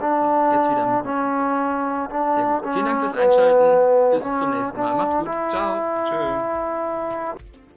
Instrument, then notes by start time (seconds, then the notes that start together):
trombone
0.00 D4
1.04 C#4
2.10 D4
2.63 C#4
3.15 B3
4.21 C#4
4.74 D4
5.25 E4